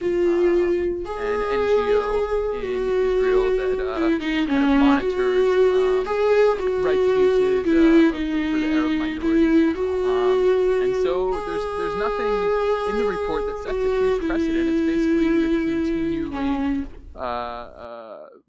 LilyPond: \new Staff \with { instrumentName = "viola" } { \time 4/4 \tempo 4 = 114 f'2 gis'2~ | gis'4 fis'2~ fis'8 e'8 | dis'8 cis'4 fis'2 gis'8~ | gis'8 fis'2 e'4 dis'8~ |
dis'4. e'4 fis'4.~ | fis'4. gis'2~ gis'8~ | gis'2 fis'4 e'4~ | e'2. cis'4 | }